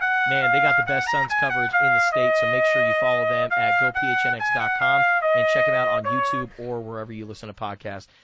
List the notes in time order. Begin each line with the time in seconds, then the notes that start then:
0.00 F#5
0.42 F5
0.86 F#5
1.06 A#5
1.29 G#5
1.49 F#5
1.72 F5
2.12 D#5
3.50 F5
3.94 F#5
4.38 G#5
4.60 F#5
4.80 F5
5.21 D#5
6.04 C#5